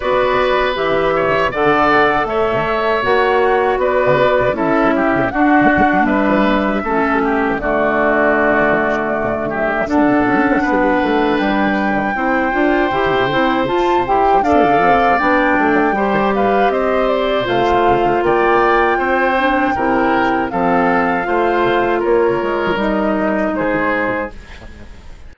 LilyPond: <<
  \new Staff \with { instrumentName = "flute" } { \time 4/4 \tempo 4 = 79 d''4 e''4 fis''4 e''4 | fis''4 d''4 e''4 fis''4 | e''2 d''2~ | d''8 e''8 fis''2 g''4~ |
g''2 a''8 g''8 f''4 | g''4. f''8 dis''8 d''8 f''4 | g''2. f''4~ | f''4 cis''4 dis''4 c''4 | }
  \new Staff \with { instrumentName = "oboe" } { \time 4/4 b'4. cis''8 d''4 cis''4~ | cis''4 b'4 a'8 g'8 fis'4 | b'4 a'8 g'8 fis'2~ | fis'8 g'8 a'4 b'2 |
c''2. d''4~ | d''4 c''8 b'8 c''2 | d''4 c''4 ais'4 a'4 | c''4 ais'2 gis'4 | }
  \new Staff \with { instrumentName = "clarinet" } { \time 4/4 fis'4 g'4 a'2 | fis'2 e'4 d'4~ | d'4 cis'4 a2~ | a4 d'2. |
e'8 f'8 g'8 e'8 f'8 g'8 a'4 | d'4 g'2 f'4~ | f'4. d'8 e'4 c'4 | f'2 dis'2 | }
  \new Staff \with { instrumentName = "bassoon" } { \time 4/4 b4 e4 d4 a4 | ais4 b4 cis'4 d'4 | g4 a4 d2~ | d4 d'8 cis'8 b8 a8 g4 |
c'8 d'8 e'8 c'8 f'8 e'8 d'8 c'8 | b8 a8 g4 c'4 a4 | ais4 c'4 c4 f4 | a4 ais8 gis8 g4 gis4 | }
>>